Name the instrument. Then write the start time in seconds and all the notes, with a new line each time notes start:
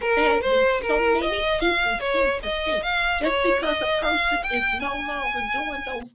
violin
0.01 A#4
0.41 C5
0.81 A#4
1.21 D#5
1.60 F5
2.00 C#5
2.42 D#5
2.82 F5
3.23 C#5
3.62 D#5
4.02 F5
4.43 G5
4.79 G#5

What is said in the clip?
sadly, so many people tend to think just because a person is no longer doing those